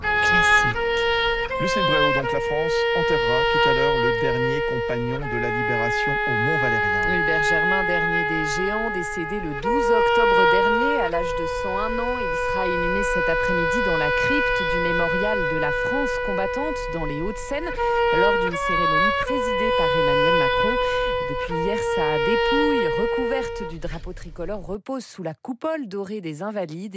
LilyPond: \new Staff \with { instrumentName = "oboe" } { \time 4/4 \tempo 4 = 81 gis'4 ais'4 c''4 ais'4~ | ais'2. gis'4~ | gis'1~ | gis'4 ais'2 b'4~ |
b'1~ | b'1 | ais'4 cis''4 b'2~ | b'4 ais'2. | }